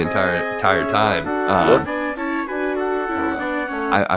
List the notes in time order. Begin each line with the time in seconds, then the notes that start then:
0.00 C4 G#4 D#5 G#5
0.63 C#4 C#5 E5
0.95 B4
1.23 D4 F#4 A4 F#5
1.52 C#4 E4
1.84 B3 D4 D5 G#5
2.14 C#4 E4 C#5 A5
2.46 D4 F#4 B4 G#5
2.76 A4 F#5
3.08 C#4 E4
3.37 B3 D4 D5
3.66 A3 C#4 C#5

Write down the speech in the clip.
entire entire time. Um, Yeah. I don't know. I,